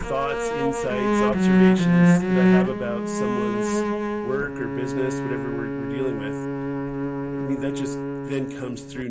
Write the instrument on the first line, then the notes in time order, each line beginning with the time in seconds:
cello
0.02 A#3
0.89 G#3
1.34 F#3
1.78 F3
2.21 F#3
2.65 G#3
4.42 C#3